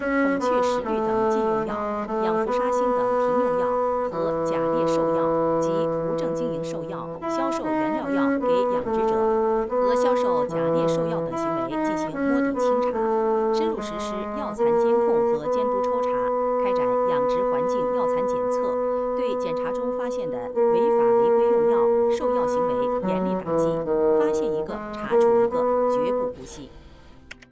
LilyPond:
\new Staff \with { instrumentName = "bassoon" } { \time 4/4 \tempo 4 = 73 cis'8 b8 a4 gis8 a8 b4~ | b4 e2.~ | e8. e'8 dis'8 cis'8 b8 a4 b16~ | b8. e4 e'8 dis'8 cis'8 b8 a16~ |
a8. gis4 ais4 b4~ b16~ | b1~ | b4 ais2 b4 | fis8 e8 dis4 gis8 ais8 b4 | }